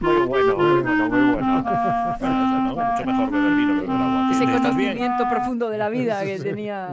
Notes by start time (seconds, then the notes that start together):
0.01 F4
0.30 G4
0.56 F4
0.83 D#4
1.09 D4
1.37 C4
1.62 A#3
2.19 C4
2.74 A#3
3.03 C4
3.29 D4
3.84 C4
4.95 B3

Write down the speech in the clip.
Muy bueno, muy bueno, muy bueno. Buena esa, ¿no? Mucho mejor beber vino que beber agua. ¿Qué- Ese conocimiento profundo de la vida que tenía.